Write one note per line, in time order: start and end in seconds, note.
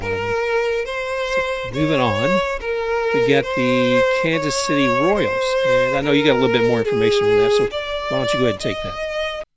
0.01 0.85 A#4
0.85 1.71 C5
1.73 2.59 C#5
2.60 3.42 A#4
3.42 4.28 C5
4.32 5.15 C#5
5.15 6.00 C5
6.02 6.85 A#4
6.85 7.70 G#4
7.71 8.57 D5
8.59 9.44 D#5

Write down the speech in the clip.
one of them. So, moving on we got the Kansas City Royals. And I know you got a little bit more information on that, so why don't you go ahead and take that?